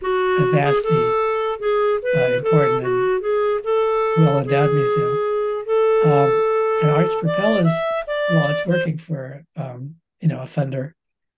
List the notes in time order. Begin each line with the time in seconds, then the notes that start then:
0.01 F#4
0.62 G#4
0.82 A4
1.59 G#4
2.02 B4
2.42 A4
2.81 F#4
3.20 G#4
3.63 A4
4.45 G#4
5.65 A4
7.24 D5
7.63 E5
8.06 D5
8.68 C5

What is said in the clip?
a vastly uh, important and well endowed museum. Um, and Arts Propel is, while it's working for um, you know a funder